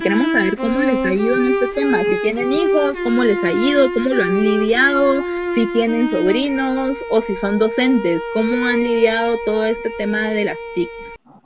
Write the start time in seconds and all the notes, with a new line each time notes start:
0.00 E4
0.57 C4
1.17 G4
1.74 G#4
2.36 G4
2.94 F4
4.10 G4
4.74 F4
5.86 D#4
6.46 A#4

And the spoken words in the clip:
Queremos saber cómo les ha ido en este tema. Si tienen hijos, cómo les ha ido, cómo lo han lidiado, si tienen sobrinos o si son docentes, cómo han lidiado todo este tema de las TICs.